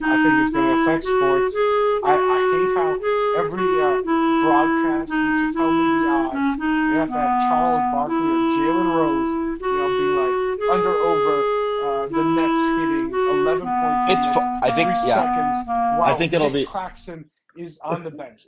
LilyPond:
\new Staff \with { instrumentName = "clarinet" } { \time 4/4 \tempo 4 = 119 dis'4 e'4 fis'4 gis'4 | fis'2 gis'4 fis'4 | e'2 dis'4 e'4~ | e'8 cis'8 dis'4 b2 |
e'2. fis'4~ | fis'4 gis'2. | e'2 fis'4 b4~ | b4 ais4 b4 ais4 | }